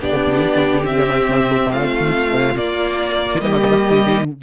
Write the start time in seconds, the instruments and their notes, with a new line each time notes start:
0.00 cello B3, viola D4, violin G4 D5
0.82 cello C4, viola C4, violin E5
1.71 cello A3, violin F4 F5
2.55 cello A#3, viola A#3, violin D5
3.40 cello G3, violin G4 D#5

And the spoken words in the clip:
Problem von wegen, wenn man es mal global sieht. Äh, es wird immer gesagt von wegen,